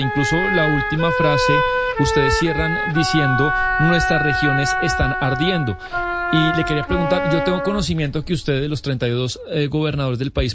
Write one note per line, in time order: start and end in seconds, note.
0.00 0.98 G#4
0.98 1.95 B4
1.95 2.44 A4
2.45 2.94 G#4
2.94 5.89 F#4
5.91 6.87 F4
6.87 7.85 C#4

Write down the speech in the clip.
Incluso la última frase, ustedes cierran diciendo, nuestras regiones están ardiendo. Y le quería preguntar, yo tengo conocimiento que ustedes, los 32 eh, gobernadores del país,